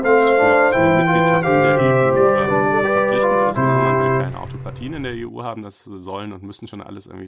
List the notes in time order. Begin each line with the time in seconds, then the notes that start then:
0.00 A3 C4 C5 F5
0.37 D4
0.72 E3 E4 G5
1.06 F4 B4
1.42 D3 G4 C5 F5
1.78 C3 E5
2.14 G3 D5
2.46 D4 B4
2.70 A4
2.83 G4 B4
3.21 F4
3.54 C3 E4 G4 C5